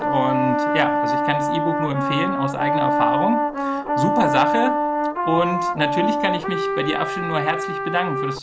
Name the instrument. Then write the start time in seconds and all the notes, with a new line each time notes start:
trombone
0.00 D4
1.91 C#4
2.58 D4
3.52 C#4
3.87 D4
5.15 F4
5.76 D4
6.43 G4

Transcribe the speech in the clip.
Und ja, also ich kann das E-Book nur empfehlen aus eigener Erfahrung. Super Sache. Und natürlich kann ich mich bei dir, Afshin, nur herzlich bedanken für das